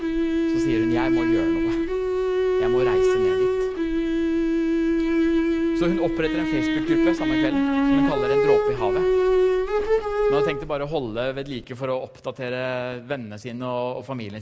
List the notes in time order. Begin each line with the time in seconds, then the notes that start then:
0.00 E4
1.87 F#4
3.76 E4
6.22 D#4
6.86 E4
7.18 D#4
7.49 C#4
8.11 G#4
8.77 F#4
9.67 G#4
9.86 A4
10.01 G#4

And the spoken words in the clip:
Så sier hun, 'Jeg må gjøre noe. Jeg må reise ned dit.' Så hun oppretter en Facebook-gruppe samme kvelden som hun kaller En dråpe i havet. Hun hadde tenkt å bare holde ved like for å oppdatere vennene sine og, familien